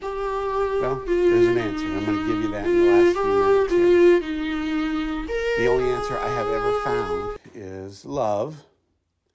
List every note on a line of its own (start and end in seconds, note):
0.02 1.06 G4
1.06 1.57 F4
1.57 2.62 D#4
2.64 3.14 F4
3.14 3.67 G4
3.69 4.21 F4
4.21 5.26 D#4
5.28 5.79 A#4
5.79 7.36 G#4